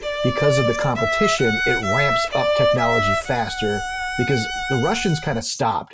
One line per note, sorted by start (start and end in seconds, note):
0.02 0.94 D5
0.95 1.38 E5
1.38 1.83 F#5
1.83 2.29 E5
2.31 2.77 D5
2.77 3.23 E5
3.24 5.41 F#5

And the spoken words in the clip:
because of the competition, it ramps up technology faster because the Russians kind of stopped